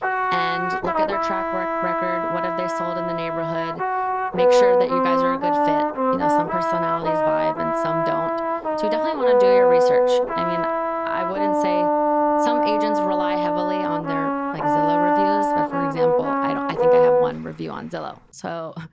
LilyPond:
\new Staff \with { instrumentName = "trombone" } { \time 4/4 \tempo 4 = 111 fis'4. e'16 dis'16 e'2~ | e'2. fis'4 | b4 c'4 d'4 c'8 d'8 | e'4 dis'4 e'2 |
dis'4 b2 e'4~ | e'4 d'2.~ | d'2 cis'4 d'4~ | d'4 cis'8 b8 cis'4 b4 | }